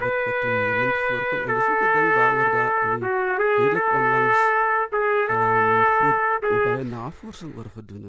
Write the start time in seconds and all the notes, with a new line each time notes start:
0.00 B4
1.47 A4
3.01 F#4
3.38 G#4
3.75 A4
4.92 G#4
5.28 A4
6.42 G#4